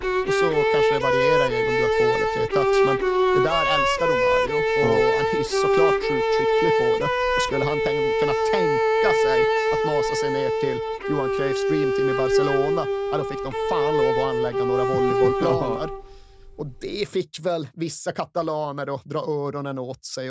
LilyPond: \new Staff \with { instrumentName = "violin" } { \time 4/4 \tempo 4 = 120 fis'8 g'8 a'4 b'4 a'4~ | a'4 g'4 fis'4 cis''4 | b'4 a'2 g'4 | a'2 b'4 a'4~ |
a'1~ | a'2 g'2~ | g'2. a'4~ | a'4 g'2. | }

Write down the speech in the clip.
Och så kanske det varierar om du har två eller tre touch. Men det där älskar Romario och ja. han är såklart sjukt skicklig på det. Och skulle han tän kunna tänka sig att masa sig ner till Johan Cruyffs Dream Team i Barcelona, ja, då fick de fan lov att anlägga några volleybollplaner. Och det fick väl vissa katalaner att dra öronen åt sig.